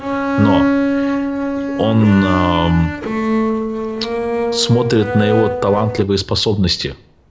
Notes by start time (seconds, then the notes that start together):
0.00 C#4
2.02 D4
3.04 A3
4.02 A#3
5.00 B3